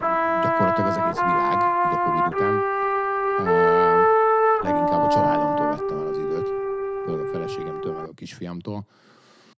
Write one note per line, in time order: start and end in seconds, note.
0.01 1.16 E4
1.16 2.31 F4
2.32 3.45 G4
3.45 4.60 A4
4.64 5.77 D4
5.77 8.06 G4